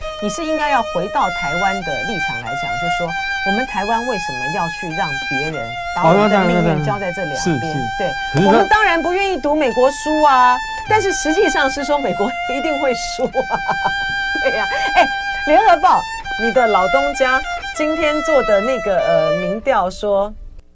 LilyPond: \new Staff \with { instrumentName = "violin" } { \time 4/4 \tempo 4 = 98 dis''2 f''4 g''4 | f''4 g''4 gis''2 | g''4 f''2 g''4~ | g''2.~ g''8. a''16~ |
a''4.~ a''16 g''4. f''8.~ | f''4.~ f''16 g''2~ g''16~ | g''2 a''8 g''8 f''4 | g''8 f''16 g''16 e''2 d''4 | }